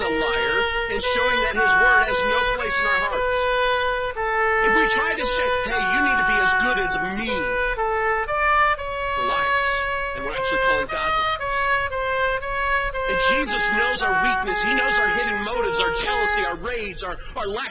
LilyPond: \new Staff \with { instrumentName = "oboe" } { \time 4/4 \tempo 4 = 116 ais'2 b'4 fis'4 | b'4 cis''4 b'2 | a'2 b'4 fis'4~ | fis'2 b'4 a'4 |
d''4 cis''2. | c''4 dis''4 cis''4 c''4 | cis''4 c''4 gis'4 fis'4 | gis'2 ais'4 gis'4 | }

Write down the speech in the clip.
a liar and showing that His word has no place in our hearts. If we try to say, hey, you need to be as good as me, we're liars. And we're actually calling God liars. And Jesus knows our weakness. He knows our hidden motives, our jealousy, our rage, our, our lack